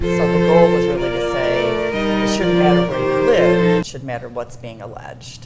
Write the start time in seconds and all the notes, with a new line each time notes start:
0.00 F3 F4 A4 C5
0.96 A#3 A#4 D5
1.45 A3
1.92 G3 D#4 D#5
2.39 F3 F4 D5
2.87 D#3 G4 C5
3.36 F3 F4 A4
3.59 D#4